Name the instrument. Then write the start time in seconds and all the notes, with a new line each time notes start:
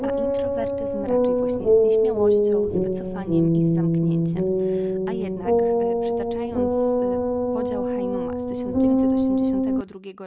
tuba
0.00 C#4
1.06 B3
1.63 A3
2.14 G#3
2.73 F#3
3.27 E3
4.35 F#3
5.44 A#3
6.55 B3
8.74 C4